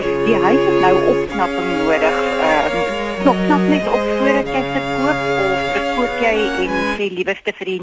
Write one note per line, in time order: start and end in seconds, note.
0.00 1.27 C#3
0.00 1.28 F4
0.00 1.28 G#4
0.00 1.26 C#5
1.28 1.92 C#4
1.28 2.55 G#4
1.28 3.81 C#5
1.28 3.19 F5
1.92 2.54 C4
2.54 2.86 A#3
2.54 3.81 A#4
2.89 3.17 G#3
3.17 3.80 F#3
3.17 4.45 D#5
3.81 4.42 G#3
3.81 6.31 G#4
3.81 4.44 C5
4.42 5.68 C#3
4.42 6.64 C#5
4.42 6.33 F5
5.73 6.05 C#4
6.07 6.32 B3
6.31 6.64 A#3
6.31 6.94 C#4
6.31 6.64 F#5
6.64 6.99 G#3
6.64 6.96 B4
6.64 6.99 G#5